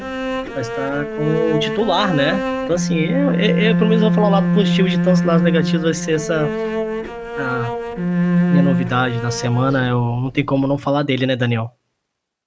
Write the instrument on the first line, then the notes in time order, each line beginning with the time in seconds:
cello
0.00 C4
0.47 A#3
0.92 A3
1.79 C4
2.72 F3
6.13 A3
7.06 A#3
7.96 F3
8.88 A#3